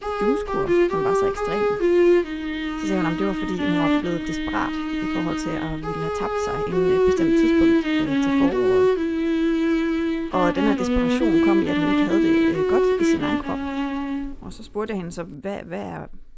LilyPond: \new Staff \with { instrumentName = "viola" } { \time 4/4 \tempo 4 = 134 gis'4 g'8 f'8 g'4 gis'4 | f'4 dis'2. | d'4 dis'2.~ | dis'4 gis'2 fis'4 |
e'4. dis'8 cis'4 fis'4 | e'2. d'8 cis'8 | b4 e'4 d'4 e'4 | fis'4 e'8 d'8 cis'2 | }